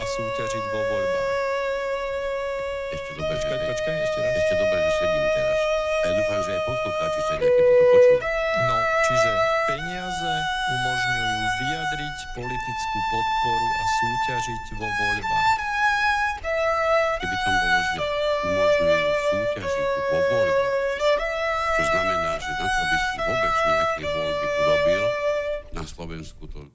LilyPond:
\new Staff \with { instrumentName = "violin" } { \time 4/4 \tempo 4 = 75 cis''1 | dis''1~ | dis''4~ dis''16 b'4 e''4.~ e''16~ | e''16 fis''2.~ fis''16 a''8~ |
a''2~ a''8 gis''8 a''8 gis''8~ | gis''8 e''4 fis''4 d''4.~ | d''8 cis''4.~ cis''16 d''16 e''4. | fis''4 e''4 d''2 | }